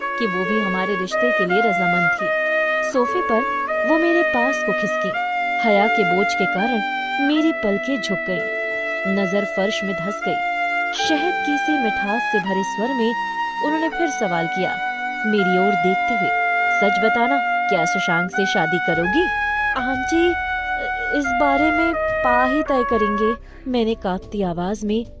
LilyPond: \new Staff \with { instrumentName = "trumpet" } { \time 4/4 \tempo 4 = 82 cis''4. dis''8 f''4 dis''4 | cis''4 dis''2 f''4~ | f''4 g''4 e''2~ | e''2 f''4 g''4~ |
g''8 gis''8 ais''2 fis''4~ | fis''4 f''2.~ | f''4 fis''4 gis''4 fis''4~ | fis''4 f''4 dis''4 cis''4 | }